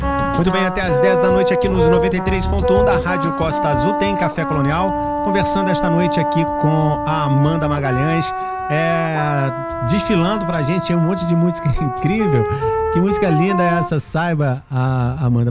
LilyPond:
\new Staff \with { instrumentName = "trombone" } { \time 4/4 \tempo 4 = 138 cis'4 fis4 b2 | ais4 fis4 b4 cis'4 | d'2 cis'4 d'4~ | d'1~ |
d'2 fis'2~ | fis'4 e'2.~ | e'2. fis'4 | gis'4 a'4 gis'8 fis'8 f'4 | }